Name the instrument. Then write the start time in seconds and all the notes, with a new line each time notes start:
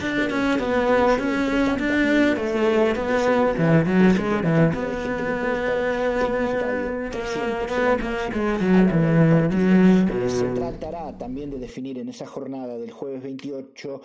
cello
0.00 D4
0.29 C#4
0.59 B3
1.18 C#4
1.79 D4
2.36 A3
2.95 B3
3.58 E3
3.85 F#3
4.17 G#3
4.43 E3
4.74 B3
7.11 A#3
7.68 B3
8.01 A#3
8.33 G#3
8.59 F#3
8.91 E3
9.49 F#3
10.09 B2